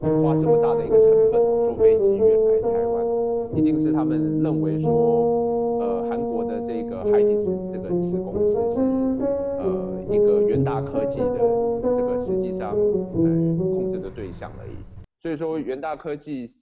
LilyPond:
\new Staff \with { instrumentName = "tuba" } { \time 4/4 \tempo 4 = 137 dis4 ais4 a4 ais4 | a8 g8 a4 ais2 | dis2. ais4~ | ais1 |
gis4 fis4 f8 fis8 gis8 ais8 | c'4 cis'4 fis4 gis4 | cis4 cis'8 b8 ais4 b4 | fis4 gis8 fis8 e4 fis4 | }